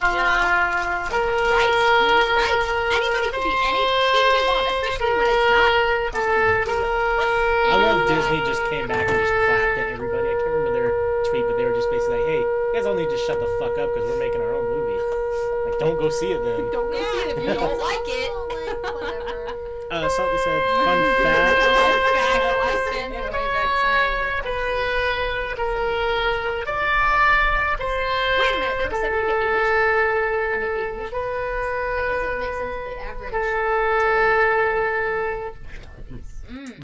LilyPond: \new Staff \with { instrumentName = "oboe" } { \time 4/4 \tempo 4 = 54 f'4 ais'2 c''4~ | c''8 ais'4 a'8 ais'2 | a'4 ais'2.~ | ais'1~ |
ais'2 c''2~ | c''4 cis''4 b'4 ais'4 | d''4 c''4 a'2 | b'2 a'2 | }